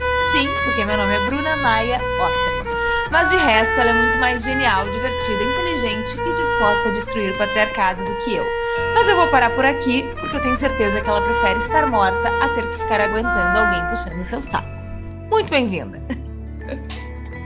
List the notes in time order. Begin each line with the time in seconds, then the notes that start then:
0.00 B4
0.43 C#5
0.88 B4
1.31 C#5
1.98 B4
2.65 A#4
3.11 F#4
3.51 A4
4.42 G#4
4.76 A4
4.83 B4
6.16 A#4
7.06 C5
7.96 A#4
10.15 D#5
10.35 D5
10.61 C5
11.04 A#4
11.68 A4
11.92 A#4
12.78 A4
13.22 F4